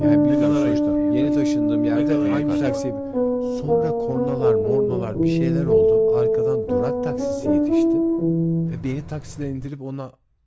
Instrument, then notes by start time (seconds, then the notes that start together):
tuba
0.00 D4
2.64 C#4
3.13 B3
3.67 A#3
4.14 B3
4.39 A3
4.63 G#3
4.89 F#3
5.15 E3
5.66 A3
6.68 B3
7.18 C#4
7.45 D4
7.68 E4
8.18 E3